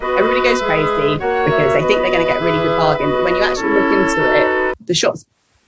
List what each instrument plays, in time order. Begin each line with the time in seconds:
0.00 bassoon B3, clarinet F#4, oboe B4, flute D#5
0.58 bassoon G#3, clarinet G#4, flute E5
1.18 bassoon A#3, clarinet F#4, oboe C#5, flute F#5
1.50 flute E5
1.77 bassoon B3, oboe B4, flute D#5
2.38 bassoon E3, clarinet G#4, flute E5
2.96 bassoon B3, clarinet F#4, flute D#5
3.55 bassoon C#4, clarinet E4, oboe A4, flute C#5
4.15 bassoon D#4, clarinet F#4, flute B4